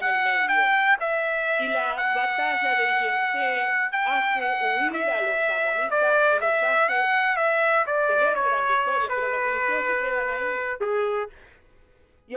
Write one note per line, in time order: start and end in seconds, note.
0.00 0.48 F#5
0.48 0.97 G5
1.00 1.96 E5
1.96 3.92 F#5
3.92 4.41 G5
4.41 4.90 F#5
4.93 5.90 E5
5.90 6.39 D5
6.40 6.89 E5
6.89 7.36 F#5
7.36 7.85 E5
7.86 8.35 D5
8.35 9.08 C#5
9.08 10.80 B4
10.80 11.29 G#4